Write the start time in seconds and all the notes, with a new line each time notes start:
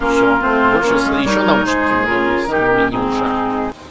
0.00 A#3 C#4 F4 A#4
0.39 A3 C4 C5
0.81 A#3 C#4 C#5
1.05 G#3
1.24 G3 D#4 A#4
1.65 G#3 G#4 C5
2.05 C#3 F4 A#4
2.47 D#3 D#4 G4
2.70 C#4
2.90 G#2 C4 D#4 G#4